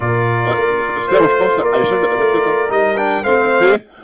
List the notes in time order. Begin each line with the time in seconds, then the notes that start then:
0.00 A#2 F4 A#4 D5
0.57 A#3
1.07 A3 C5
1.61 A#3 A#4 D5
2.17 A3
2.68 G3 D#4 D#5
2.96 D4 G5
3.23 A3 C4 C5 F5